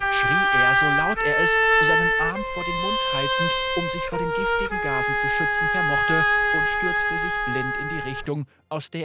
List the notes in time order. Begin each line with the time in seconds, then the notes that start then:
0.00 G4
1.16 A4
2.34 C5
4.12 A#4
4.69 G#4